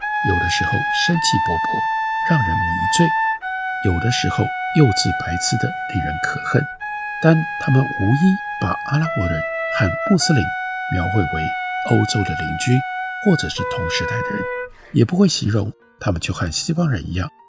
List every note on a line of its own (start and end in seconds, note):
0.00 1.13 G#5
1.13 3.40 A5
3.41 6.79 F#5
6.79 9.04 G#5
9.04 10.17 E5
10.19 13.56 F#5
13.56 14.70 B4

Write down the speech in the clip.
有的时候生气勃勃，让人迷醉。有的时候幼稚白痴的，令人可恨。但他们无一把阿拉伯人和穆斯林描绘为欧洲的邻居，或者是同时代的人，也不会形容他们就和西方人一样，